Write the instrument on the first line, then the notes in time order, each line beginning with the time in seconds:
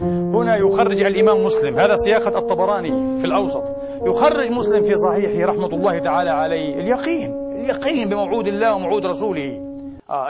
tuba
0.00 F3
0.60 G3
1.15 A3
1.72 A#3
2.87 C4
3.44 C#4
4.00 A#3
4.59 G#3
5.71 C#4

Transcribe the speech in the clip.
هنا يخرج الإمام مسلم هذا سياقة الطبراني في الأوسط. يخرج مسلم في صحيحه رحمة الله تعالى عليه اليقين اليقين بموعود الله وموعود رسوله. آه